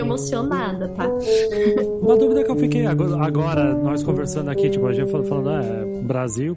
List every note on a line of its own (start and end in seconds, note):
0.00 0.49 C#3
0.49 0.99 F#3
1.00 1.25 B3
1.25 1.50 A3
1.50 2.01 G#3
2.03 2.50 A3
2.50 3.51 D3
3.53 4.04 D4
4.05 4.53 F#3
4.53 6.04 G3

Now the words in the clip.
emocionada, tá? Uma dúvida que eu fiquei agora, agora nós conversando aqui, tipo, a gente falando, ah, Brasil